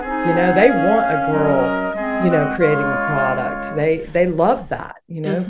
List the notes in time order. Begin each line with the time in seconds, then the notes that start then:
0.00 C4 G#4 G#5
0.06 D#4
0.36 F#5
0.65 C#4 F5
1.32 F#3 A#4 D#5
1.93 G#3 C4 G#4
2.30 F#4
2.58 C#3 G#3 F4 C#5